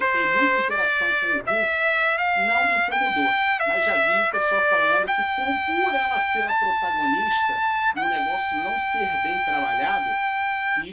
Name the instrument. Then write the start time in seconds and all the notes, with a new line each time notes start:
trumpet
0.00 C5
0.70 D5
1.46 E5
2.18 F5
2.91 G5
3.59 E5
4.32 D5
5.07 G5
6.48 A5
7.96 G5